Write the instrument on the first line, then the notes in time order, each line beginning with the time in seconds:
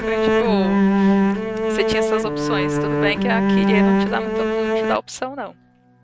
cello
0.00 A3
0.45 G3
1.35 A3
2.24 D3
3.16 G3
4.07 A3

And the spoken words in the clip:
Então, tipo, você tinha essas opções. Tudo bem que a Kyrie não te dá muito, não te dá opção, não.